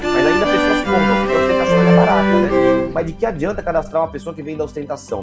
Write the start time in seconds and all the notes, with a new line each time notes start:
0.00 D4 F4 D5 A5
0.42 B3 D4 G5
0.84 G3 G4 B4 F5
1.26 C4 C5 E5
1.48 D5
1.67 F3 A4
2.07 G3 G4 B4
2.29 F4
2.46 C3 E4 G4 C5